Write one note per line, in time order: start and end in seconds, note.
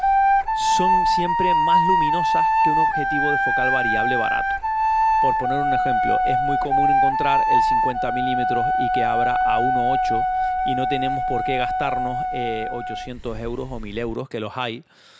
0.00 0.42 G5
0.45 1.25 A5
1.25 2.09 A#5
2.09 2.92 A5
2.92 4.59 G5
4.61 5.41 A5
5.41 6.66 F#5
6.69 7.10 G5
7.10 7.91 A5
7.91 13.12 F#5